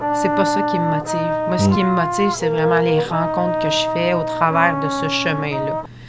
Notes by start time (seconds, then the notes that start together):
0.00 D4
1.04 D#4
1.71 F4
2.39 A#3
3.11 D#4
4.48 C#4
5.50 D#4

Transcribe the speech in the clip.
c'est pas ça qui me motive. Moi, ce Mm. qui me motive, c'est vraiment les rencontres que je fais au travers de ce chemin-là.